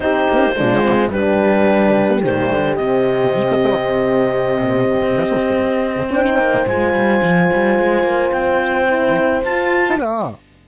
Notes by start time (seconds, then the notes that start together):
0.00 C4 D#4 G4 C5
0.29 A#3
0.55 G#3 D4 F4
0.81 C4
1.10 G3 D4 G4 B4
2.23 D#3 G3 C5
2.51 D3
2.75 C3 C4 D#5
5.02 C4
6.11 D#4 C5 G5
6.37 A#3
6.66 G#3 F4 G#5
6.93 G3
7.22 F3
7.53 G3
7.79 G#3
8.03 A#3
8.31 C4 G5
8.88 E4
9.43 F4 A5